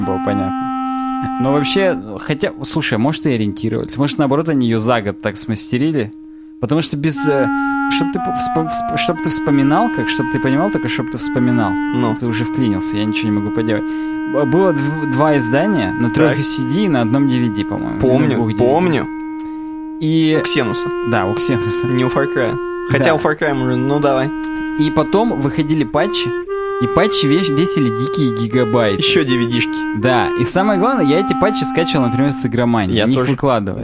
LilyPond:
\new Staff \with { instrumentName = "clarinet" } { \time 4/4 \tempo 4 = 59 c'2 dis'2~ | dis'2. cis'4 | b8 ais8 dis'2 d'4 | dis'1~ |
dis'1 | f'2. dis'4~ | dis'4. f'8 g'2 | gis'8 g'16 f'16 dis'8 f'8 c'2 | }